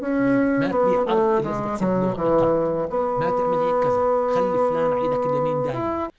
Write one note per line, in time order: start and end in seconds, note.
0.00 0.70 C#4
0.70 1.06 B3
1.06 1.41 A3
1.43 1.79 G#3
1.80 2.15 F#3
2.16 2.87 E3
2.89 5.73 B3
5.73 6.08 E4